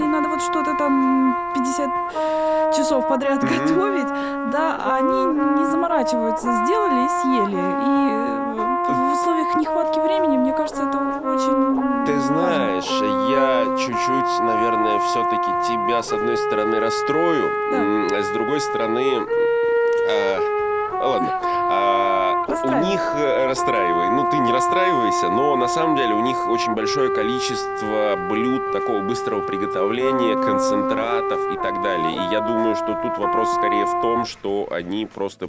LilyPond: \new Staff \with { instrumentName = "trombone" } { \time 4/4 \tempo 4 = 56 f'2 dis'4 cis'4~ | cis'8 c'8 cis'8 dis'8 f'4 cis'4 | f'4 dis'4 cis'8 c'8 cis'4 | c'4 f'2 gis'4~ |
gis'2 ais'4 gis'8 fis'8 | f'4 e'4 f'2~ | f'4 g'2. | c'4 g'8 f'8 e'4 f'4 | }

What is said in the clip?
и надо вот что-то там 50 часов подряд mm-hmm. готовить, да, они не заморачиваются, сделали и съели. И э, в условиях нехватки времени, мне кажется, это очень Ты знаешь, важно. я чуть-чуть, наверное, все-таки тебя, с одной стороны, расстрою, да. а с другой стороны... А Ладно. А, у них э, расстраивай. Ну, ты не расстраивайся, но на самом деле у них очень большое количество блюд такого быстрого приготовления, концентратов и так далее. И я думаю, что тут вопрос скорее в том, что они просто